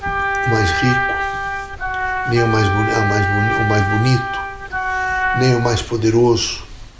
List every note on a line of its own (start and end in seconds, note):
0.00 1.76 G4
1.79 2.34 F#4
2.34 4.70 G4
4.70 5.88 F#4